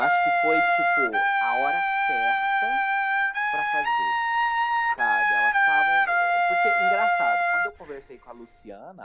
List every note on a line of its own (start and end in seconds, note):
0.00 1.11 F5
1.12 3.34 G5
3.34 3.85 G#5
3.85 4.96 A#5
4.97 5.53 G#5
5.53 6.07 G5
6.07 7.73 F5